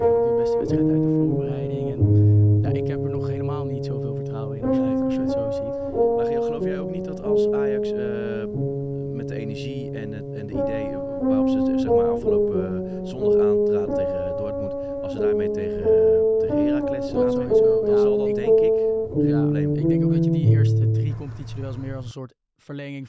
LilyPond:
\new Staff \with { instrumentName = "tuba" } { \time 4/4 \tempo 4 = 91 ais4 dis4 cis4 gis,4 | cis2. c'4 | cis'4 ais4 fis4 gis4~ | gis4 cis2. |
cis'4 c'4 ais8 gis8 fis4 | gis4 cis'2 gis4 | a4 d'8 cis'8 b8 a8 gis4 | a4 d4 e4 a,4 | }